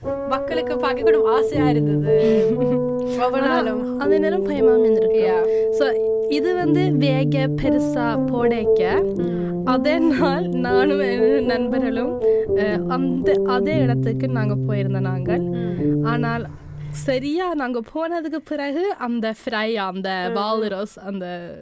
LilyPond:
\new Staff \with { instrumentName = "tuba" } { \time 4/4 \tempo 4 = 118 cis'4 b4 a4 d4 | a4 b2. | g4 a2.~ | a4 d2 d'4 |
c'8 ais8 a8 g8 f4 c'4 | f4 g4 a8 b8 c'8 b8 | a8 g8 f4 g4 c4~ | c2 f4 d4 | }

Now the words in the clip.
மக்களுக்கு பார்க்கக்கூடும் ஆசையா இருந்தது. ஒவ்வொரு நாளும். அதே நேரம் பயமாவும் இருந்திருக்கு. ஸோ இது வந்து வேக பெருசா போடைக்க. அதே நாள் நானும் நண்பர்களும் அந்த அதே இடத்துக்கு நாங்க போயிருந்தோம் நாங்கள். ஆனால் சரியா நாங்க போனதுக்கு பிறகு அந்த ஃப்ரை அந்த வால்ரோஸ் அந்த